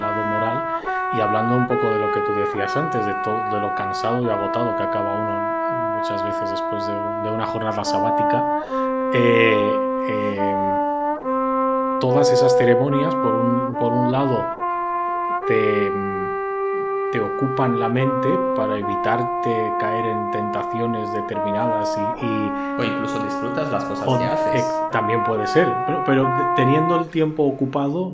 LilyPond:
\new Staff \with { instrumentName = "trombone" } { \time 4/4 \tempo 4 = 71 e'4 fis'4 gis'4 fis'4~ | fis'4 e'2.~ | e'4~ e'16 d'4 c'4.~ c'16~ | c'16 d'4 c'4 b4 c'8.~ |
c'16 d'8 e'8 f'4 g'4.~ g'16~ | g'4~ g'16 c'4 f'4.~ f'16~ | f'4~ f'16 dis'4 cis'4.~ cis'16~ | cis'8 dis'4 f'8 fis'4 f'4 | }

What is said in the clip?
lado moral. Y hablando un poco de lo que tú decías antes, de, todo, de lo cansado y agotado que acaba uno muchas veces después de, un- de una jornada sabática, eh, eh, todas esas ceremonias, por un, por un lado, te, mm, te ocupan la mente para evitarte caer en tentaciones determinadas y, y- O incluso disfrutas las cosas o- que haces. también puede ser, pero, teniendo el tiempo ocupado